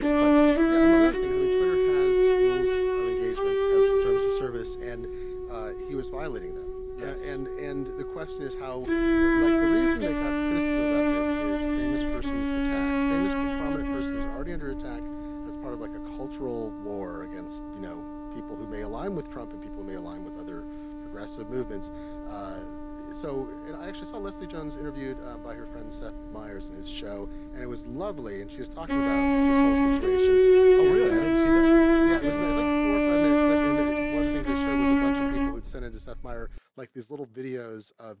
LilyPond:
\new Staff \with { instrumentName = "viola" } { \time 4/4 \tempo 4 = 54 d'8 e'8 fis'2 g'4 | fis'1 | e'4 d'2 cis'4~ | cis'4 d'2.~ |
d'1~ | d'1~ | d'2 cis'4 fis'4 | e'4 d'2 cis'4 | }